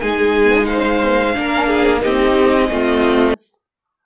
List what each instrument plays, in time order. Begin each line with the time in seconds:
0.00 cello G#3, viola D#4, violin G#4 G#5
0.65 violin C5 F5
1.34 cello A#3, viola D4, violin A#4
1.67 violin G#4
2.00 cello C4, viola D#4, violin G4 D#5
2.69 cello A3, viola C4, violin F4